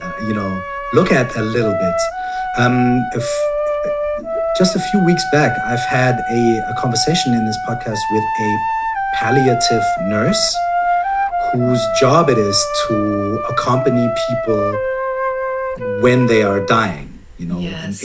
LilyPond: \new Staff \with { instrumentName = "flute" } { \time 4/4 \tempo 4 = 114 cis''2. e''4 | fis''2 d''2 | e''4 fis''2.~ | fis''2. a''4~ |
a''4 g''4 f''4 e''4 | f''4 g''8 f''8 e''4 d''4~ | d''2 e''4. d''8 | c''2 b'2 | }